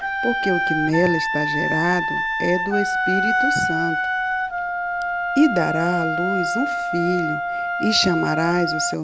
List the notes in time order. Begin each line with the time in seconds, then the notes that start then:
0.00 G5
0.91 A5
2.70 F#5
4.49 F5